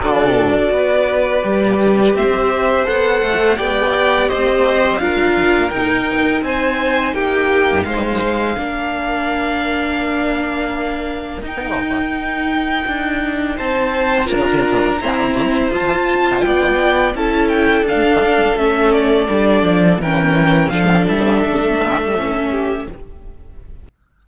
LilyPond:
<<
  \new Staff \with { instrumentName = "violin" } { \time 4/4 \tempo 4 = 84 d''2. e''4 | fis''4 g''4 dis''4 f''4 | g''4 gis''4 g''4 f''4~ | f''1 |
g''2. a''4 | ais''2 a''4 g''4 | a''8 g''8 f''4 e''8 d''4. | g''4 f''8 e''2~ e''8 | }
  \new Staff \with { instrumentName = "violin" } { \time 4/4 a'4 b'2 c''4~ | c''4 d''4 c''4 ais'4~ | ais'4 c''4 g'4 c''4 | ais'1~ |
ais'2. c''4 | ais'4 c''2 d''4 | a'1 | ais'4 a'2~ a'8 g'8 | }
  \new Staff \with { instrumentName = "viola" } { \time 4/4 fis'2 g'2 | a'4 g'2 f'4 | dis'1 | d'1 |
dis'1 | f'4 c'4 f'2 | e'4 d'4 cis'4 d'4 | cis'4 d'2 cis'4 | }
  \new Staff \with { instrumentName = "cello" } { \time 4/4 d'4 b4 g4 c'4 | b8 a8 b4 c'4 d'4 | dis'4 c'4 ais4 gis4 | ais1 |
dis'2 d'4 c'4 | d'4 e'4 f'4 b4 | cis'4 d'4 a4 g8 f8 | e4 f8 g8 a2 | }
>>